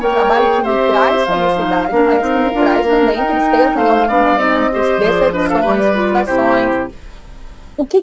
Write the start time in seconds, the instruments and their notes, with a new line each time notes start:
0.00 bassoon A#3, clarinet A#4, oboe C#5, flute G5
0.33 clarinet G#4
0.62 bassoon C4, clarinet G4, oboe C5, flute E5
1.24 bassoon F3, clarinet F4, flute F5
1.55 clarinet D#4
1.90 bassoon A#3, clarinet D4, oboe A#4
2.19 bassoon C4, clarinet D#4
2.53 bassoon D4, clarinet F4
2.82 bassoon A#3, clarinet D4
3.11 clarinet D#4, bassoon D#4, flute G5
3.74 bassoon A3, oboe C5, flute F5
4.08 bassoon B3, clarinet D4, oboe D5
4.36 bassoon C4, clarinet D#4, flute D#5
4.71 clarinet G4, oboe C5
4.99 bassoon F3, clarinet G#4, flute D5
5.32 clarinet D4, oboe B4, flute D#5
5.48 oboe A4, flute F5
5.61 bassoon G3, clarinet G4, oboe B4, flute D5
5.94 clarinet F4
6.25 bassoon C3, clarinet E4, oboe G4, flute C5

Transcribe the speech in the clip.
um trabalho que me traz felicidade, mas que me traz também tristeza em alguns momentos, decepções, frustrações. O que